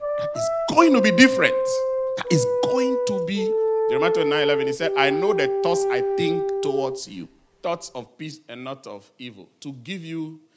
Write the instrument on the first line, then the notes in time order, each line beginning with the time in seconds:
horn
0.00 D5
0.35 E5
0.77 C5
2.25 B4
3.34 A4
4.79 G4